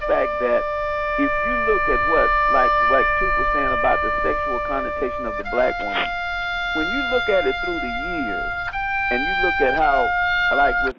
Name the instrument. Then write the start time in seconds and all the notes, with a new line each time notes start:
oboe
0.00 D5
5.44 F5
8.72 G5
9.81 F5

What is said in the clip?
fact that if you look at what, like, like Took was saying about the sexual connotation of the black woman, when you look at it through the years, and you look at how, like with